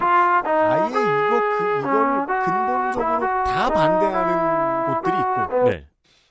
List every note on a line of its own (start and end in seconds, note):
0.00 0.44 F4
0.45 0.91 D#4
0.93 1.84 G#4
1.84 2.28 C#4
2.28 2.96 F#4
2.99 3.21 E4
3.21 3.67 F#4
3.69 4.12 D#4
4.12 5.03 E4
5.03 5.49 F#4
5.50 5.72 B3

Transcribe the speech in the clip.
아예 이거 그 이걸 근본적으로 다 반대하는 곳들이 있고 네.